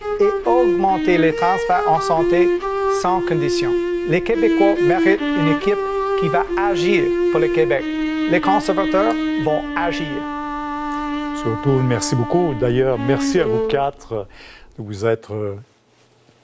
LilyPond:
\new Staff \with { instrumentName = "viola" } { \time 4/4 \tempo 4 = 139 gis'8 g'8 f'4 dis'4 ais'4 | gis'8 g'8 f'4 g'4 f'4~ | f'2 e'4 f'8 e'8 | d'4 g'2 f'4~ |
f'2 dis'4. d'8 | dis'2 d'2~ | d'1~ | d'2 cis'4 a4 | }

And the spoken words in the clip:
et augmenter les transferts en santé sans condition. Les Québécois méritent une équipe qui va agir pour le Québec. Les conservateurs vont agir. M. O'Toole, merci beaucoup. D'ailleurs, merci à vous quatre de vous être euh,